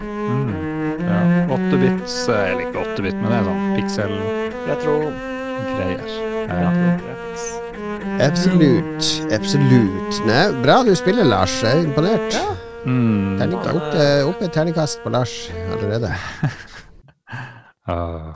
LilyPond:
\new Staff \with { instrumentName = "cello" } { \time 4/4 \tempo 4 = 120 gis4 dis4 f4 fis4 | b4. a8 g2 | a4 b4 c'2 | a4 f4 ais4. gis8 |
g8 f8 dis4.~ dis16 g4 gis16~ | gis8. ais4 b4 c'4 a16~ | a8. ais2.~ ais16~ | ais2. a4 | }